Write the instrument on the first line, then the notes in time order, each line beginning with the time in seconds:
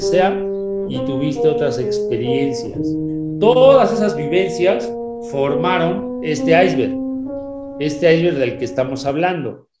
tuba
0.00 G3
0.93 C4
1.35 A#3
1.80 G#3
2.24 A#3
2.74 D#3
3.65 A#3
5.47 B3
6.37 C4
7.25 C#4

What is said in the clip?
sea, y tuviste otras experiencias. Todas esas vivencias formaron este iceberg, este iceberg del que estamos hablando,